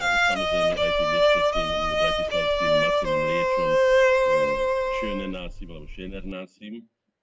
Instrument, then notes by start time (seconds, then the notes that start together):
violin
0.00 F5
0.35 D#5
0.77 D5
1.52 D#5
2.30 D5
3.04 C5